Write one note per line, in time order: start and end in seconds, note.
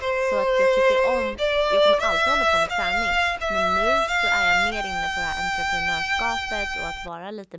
0.00 1.35 C5
1.38 1.99 D5
1.99 2.67 E5
2.69 3.37 F5
3.40 4.08 E5
4.08 4.71 F5
4.71 7.07 G5